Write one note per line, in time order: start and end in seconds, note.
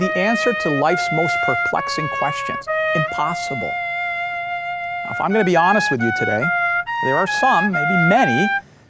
0.00 0.87 D#5
0.87 1.75 F5
1.75 2.63 C#5
2.66 3.07 D#5
3.07 5.28 F5
5.29 5.51 F#5
5.53 5.97 G#5
5.98 6.40 F#5
6.40 6.84 F5
6.86 7.26 A#5
7.26 7.70 G#5
7.72 8.16 F5
8.16 8.60 G5